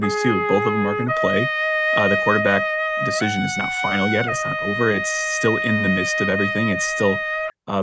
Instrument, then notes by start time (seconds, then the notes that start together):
trumpet
0.01 G#4
1.07 D#5
3.20 F#5
4.27 D#5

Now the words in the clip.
these two. Both of them are going to play. Uh, the quarterback decision is not final yet. It's not over. It's still in the midst of everything. It's still uh,